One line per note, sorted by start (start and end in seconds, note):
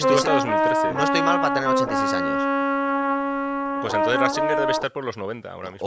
0.01 0.24 C4
0.25 0.47 C#4
0.47 0.94 D#4
0.96 1.63 C#4
1.63 1.87 C4
1.87 3.88 C#4
3.91 4.12 D#4
4.12 4.35 C#4
4.35 4.82 D#4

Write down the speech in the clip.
Y estuvo hasta 2013. No estoy mal para tener 86 años. Pues entonces Ratzinger debe estar por los 90 ahora mismo.